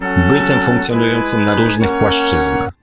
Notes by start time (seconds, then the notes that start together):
0.00 F#3 C#4 A4 F#5
0.87 G#3 E4 B4 G#5
1.35 D#4
1.79 A#3 C#4 C#5 F#5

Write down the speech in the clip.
bytem funkcjonującym na różnych płaszczyznach.